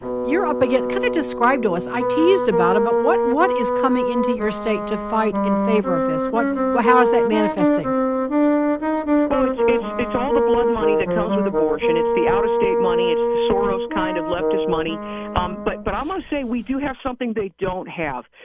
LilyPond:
\new Staff \with { instrumentName = "bassoon" } { \time 4/4 \tempo 4 = 121 b,1 | b4 ais4.~ ais16 b4~ b16~ | b8. gis2 g4 c'16~ | c'8. cis'8 c'8 ais4 dis'8 d'8 c'16~ |
c'8. d'4 dis'8 d'8 c'8 ais8 gis16~ | gis8. ais4 dis8 f8 g8 dis8 ais16~ | ais1 | dis'4 dis4 gis2 | }